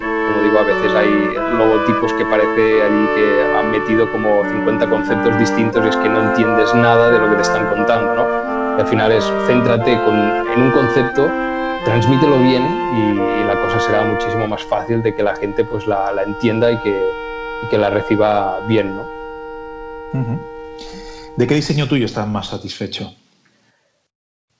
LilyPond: <<
  \new Staff \with { instrumentName = "flute" } { \time 4/4 \tempo 4 = 89 cis''4 d''4 e''8 d''8 cis''4 | d''2.~ d''8 ais'8~ | ais'8 c''4 d''4 c''4 d''8~ | d''4 dis''16 f''16 dis''4 f''4 g''8~ |
g''4. a''2 f''8~ | f''4. g''2~ g''8~ | g''1~ | g''1 | }
  \new Staff \with { instrumentName = "oboe" } { \time 4/4 a'2 b'4 a'4~ | a'2.~ a'8 g'8~ | g'8 f'2.~ f'8~ | f'4. ais'4 c''4 d''8~ |
d''8 c''2. d''8~ | d''4. ais'2~ ais'8~ | ais'1~ | ais'1 | }
  \new Staff \with { instrumentName = "clarinet" } { \time 4/4 e'4 fis'4 e'2 | fis'2~ fis'8 d'4.~ | d'8 c'4 ais4 f4 ais8~ | ais8 c'4 g'4 f'4.~ |
f'8 e'4 f'2~ f'8~ | f'4. dis'2~ dis'8~ | dis'1~ | dis'1 | }
  \new Staff \with { instrumentName = "bassoon" } { \time 4/4 a4 fis4 gis4 a4 | d2~ d8 fis4 g8~ | g8 a4 ais4 a4 ais8~ | ais8 a4 g4 a4 ais8~ |
ais8 c'4 f2 ais8~ | ais4. dis2~ dis8~ | dis1~ | dis1 | }
>>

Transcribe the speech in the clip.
Como digo, a veces hay logotipos que parece allí que han metido como 50 conceptos distintos y es que no entiendes nada de lo que te están contando, ¿no? Y al final es céntrate en un concepto transmítelo bien y, la cosa será muchísimo más fácil de que la gente pues la, entienda y que, que, la reciba bien, ¿no? ¿De qué diseño tuyo estás más satisfecho?